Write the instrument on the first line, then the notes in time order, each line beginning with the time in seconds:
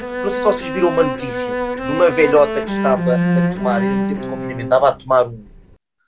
cello
0.00 B3
0.60 C4
1.19 B3
1.78 C4
2.06 B3
2.37 A3
2.67 G3
2.96 F3
3.56 G3
4.16 C3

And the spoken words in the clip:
Porque não sei se vocês viram uma notícia de uma velhota que estava a tomar, ainda no tempo de confinamento, estava a tomar um.